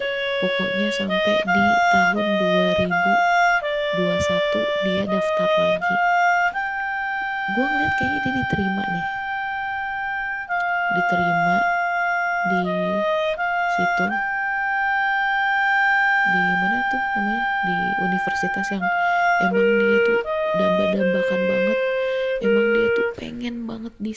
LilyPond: \new Staff \with { instrumentName = "clarinet" } { \time 4/4 \tempo 4 = 83 cis''4. dis''8 f''4 dis''4 | f''4 d''2 dis''4 | f''4 g''2.~ | g''2~ g''8 f''4.~ |
f''4. dis''4 f''4 g''8~ | g''1~ | g''2 f''4 ais'4 | dis''4 c''2 ais'4 | }